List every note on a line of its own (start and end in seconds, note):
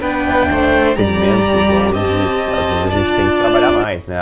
0.00 0.49 B3
0.00 0.96 D4
0.00 0.48 B4
0.00 0.95 G5
0.50 0.95 A3
0.50 0.97 C5
0.95 1.92 G3
0.95 2.90 G4
0.95 1.92 D5
0.95 1.92 A#5
1.92 2.89 C4
1.92 2.89 D#5
1.92 3.84 A5
2.89 3.84 D4
2.89 3.84 F4
2.89 3.84 D5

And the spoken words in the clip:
é, é, segmentos onde às vezes a gente tem que trabalhar mais, né?